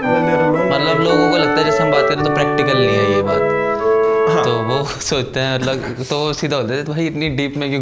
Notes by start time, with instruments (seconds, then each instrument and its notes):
0.00 tuba B3, trombone D4, horn B4, trumpet G5
0.23 trumpet F#5
0.53 tuba C#4, trombone E4, trumpet E5
0.82 horn A4
1.08 tuba D4, trombone F#4, trumpet F#5
1.34 trombone A4, horn D5
1.62 tuba A3, horn C#5, trumpet E5
1.92 trombone G4
2.16 tuba D3, trombone F#4, horn A4, trumpet D5
2.69 tuba G3, trombone G4, horn B4
3.24 tuba G#3, trombone E4, trumpet E5
3.79 tuba A3, horn A4, trumpet C#5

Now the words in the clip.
when they are alone. मतलब लोगों को लगता है जैसे हम बात करें तो प्रैक्टिकल नहीं है ये बात। हाँ. तो वो सोचते हैं मतलब तो वो सीधा बोलते हैं भाई इतनी डीप में क्यों